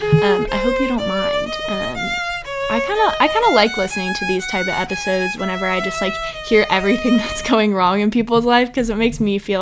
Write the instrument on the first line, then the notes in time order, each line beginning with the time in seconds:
violin
0.00 G#4
0.48 C5
0.98 D5
1.46 D#5
1.94 F5
2.45 C#5
2.94 D#5
3.42 F5
3.65 F#5
3.90 G#5
4.39 F#5
4.88 G#5
5.39 E5
6.32 D#5